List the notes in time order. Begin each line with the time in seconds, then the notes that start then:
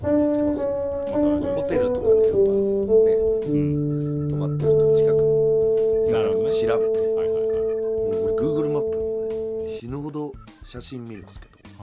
0.03 D4
0.56 C#4
1.12 D4
1.42 C#4
1.72 B3
2.03 A3
2.32 G3
2.87 A3
3.45 D3
4.62 A3